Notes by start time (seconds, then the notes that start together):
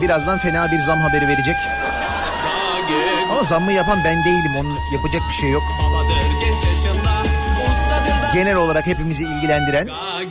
0.00 G5
2.30 A#5
3.45 G#5
4.63 A#5
6.95 G#5
9.22 F#5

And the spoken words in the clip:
Birazdan fena bir zam haberi verecek. Ama zammı yapan ben değilim. Onun yapacak bir şey yok. Genel olarak hepimizi ilgilendiren